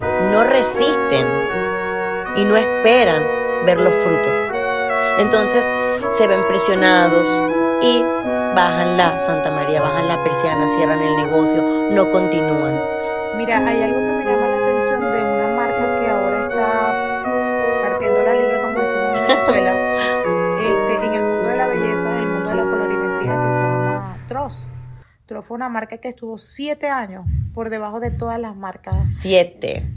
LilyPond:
<<
  \new Staff \with { instrumentName = "trumpet" } { \time 4/4 \tempo 4 = 80 b'4 cis''2 dis''4~ | dis''4 e''4 fis''8 e''8 dis''4 | cis''4 fis''4 gis''2~ | gis''2 ais''4 fis''4~ |
fis''2 gis''2 | f''2 fis''4 dis''4 | e''4 fis''8 e''8 dis''4 cis''4 | b'2 ais'4 b'4 | }
  \new Staff \with { instrumentName = "horn" } { \time 4/4 fis'4. gis'8 ais'4 b'4~ | b'2 cis''4 b'4 | ais'4 b'2 dis''4 | cis''4. b'8 ais'2~ |
ais'2 gis'4 c''4 | cis''2. b'4~ | b'4 cis''4. b'4 ais'8 | gis'2 fis'2 | }
  \new Staff \with { instrumentName = "trombone" } { \time 4/4 dis'4 cis'4 fis'2~ | fis'4 gis'4 fis'2 | e'4 fis'4 e'4 fis'4~ | fis'4 f'2 dis'4~ |
dis'2. gis'4~ | gis'2 fis'2 | b4 fis'2 gis'8 dis'8~ | dis'4 cis'2 d'4 | }
  \new Staff \with { instrumentName = "tuba" } { \time 4/4 b4 ais4 fis4 b4 | ais4 gis4 ais4 b4 | cis'4 dis'4 e'4 b4 | cis'4 cis4 d'4 dis'4~ |
dis'4 cis'4 c'4 gis4 | cis'4 b4 ais4 b8 ais8 | gis4 ais4 b4 f8 g8 | gis8 fis8 f4 fis4 b,4 | }
>>